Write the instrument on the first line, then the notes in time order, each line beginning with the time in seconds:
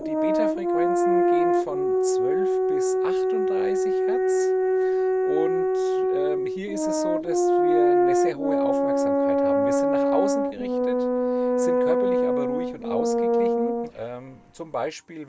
horn
0.00 D#4
0.55 F4
1.66 F#4
6.67 D#4
7.23 F4
8.32 C#4
10.57 B3
12.80 A#3